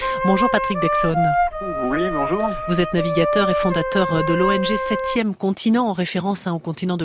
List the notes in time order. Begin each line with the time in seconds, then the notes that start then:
0.00 C5
0.73 D5
1.13 F5
1.51 D#5
2.96 D5
3.70 C5